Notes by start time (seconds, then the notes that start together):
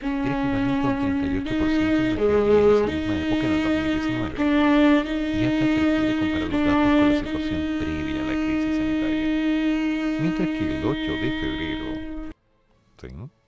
0.02 C#4
1.45 D#4
2.17 G#3
2.87 D#4
4.37 D4
5.04 D#4
6.51 D4
7.24 D#4